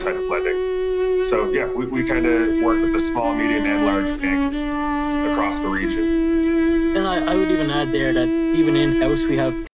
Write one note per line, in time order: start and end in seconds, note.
0.00 1.93 F#4
1.94 3.22 E4
3.22 4.19 D4
4.19 4.52 C#4
4.52 5.81 D4
5.81 7.09 E4
7.09 7.71 D#4
7.71 9.65 E4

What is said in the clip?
type of lending. So yeah, we, we kind of work with the small, medium, and large banks across the region. And I, I would even add there that even in house we have